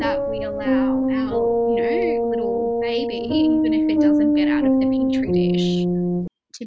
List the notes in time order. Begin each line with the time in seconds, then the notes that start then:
0.00 C#4
0.64 C4
1.31 A#3
3.29 D#4
3.95 D4
4.60 C4
5.27 F3